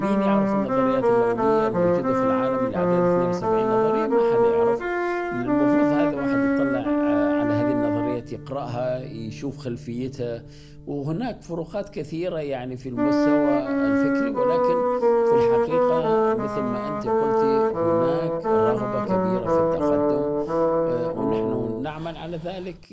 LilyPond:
\new Staff \with { instrumentName = "bassoon" } { \time 4/4 \tempo 4 = 88 g4 c'8 ais8 a8 f8 c'4 | f4 a4 ais4 f'4 | d'4 cis'4 d'2 | d1~ |
d2. d'4 | cis'4 b4 ais4 b8 a8 | gis4 a4 e4 a8 gis8 | fis8 e8 d4 e4 a,4 | }